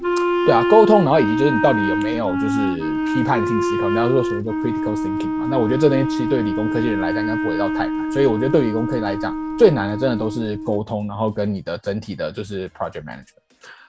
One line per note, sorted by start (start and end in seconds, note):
0.00 1.08 F4
1.08 2.19 D#4
2.21 2.77 C#4
2.77 3.30 D#4
3.30 4.41 F4
4.43 10.80 D#4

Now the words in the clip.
对啊，沟通，然后以及就是你到底有没有就是批判性思考，你要说所谓的 critical thinking 嘛？那我觉得这东西其实对理工科技人来讲应该不会到太难，所以我觉得对理工科技来讲最难的真的都是沟通，然后跟你的整体的就是 project management。